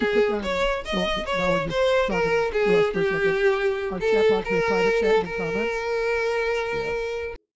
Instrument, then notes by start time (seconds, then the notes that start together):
violin
0.00 G#4
0.42 C#5
0.84 D#5
1.25 C#5
1.70 C5
2.09 A#4
2.52 G#4
2.93 G4
4.00 A4
4.44 A#4
5.03 A4
5.24 A#4